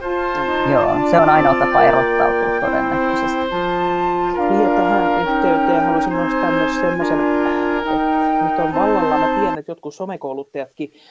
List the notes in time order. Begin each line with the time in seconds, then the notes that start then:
0.00 F4 C5 A5
0.46 D#4
0.87 D4 D5
1.33 C4
1.71 A#3 G5
2.62 C4 E4 C5
3.49 F3 F4 A5
4.33 D4 A#4 F5
5.21 C#4 D#4 G5
6.09 C4 C5 G#5
6.95 D4 F4 A#4
7.83 D#4 G5
8.71 C4 C5 A5